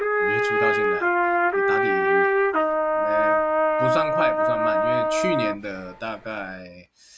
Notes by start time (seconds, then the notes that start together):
0.00 G#4
1.01 F4
1.53 G4
2.54 D#4